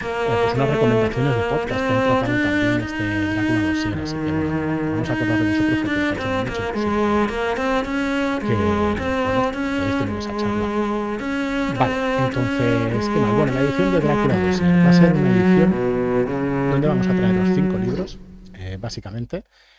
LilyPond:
\new Staff \with { instrumentName = "cello" } { \time 4/4 \tempo 4 = 107 ais4 a4 ais4 c'4 | d'4 dis'2 dis4~ | dis4 dis'4. d'8 c'8 ais8 | gis4 ais8 c'8 cis'4 gis4 |
c'4 cis'4 gis2 | cis'4 c'4 cis'4 gis4 | cis'4 gis8 fis8 f4 fis4 | b,4 cis4 fis2 | }